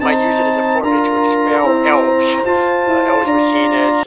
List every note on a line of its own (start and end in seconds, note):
0.00 0.81 C4
0.00 0.82 D#4
0.00 0.81 C5
0.00 0.81 A5
0.81 1.63 D4
0.81 1.62 F4
0.81 1.62 A#4
0.81 2.45 A#5
1.62 2.43 C4
1.62 2.44 E4
1.62 3.25 C5
2.44 4.03 F4
2.44 2.85 F4
2.44 3.26 A5
2.86 3.23 E4
3.23 4.03 D4
3.23 4.03 D5
3.23 4.03 A#5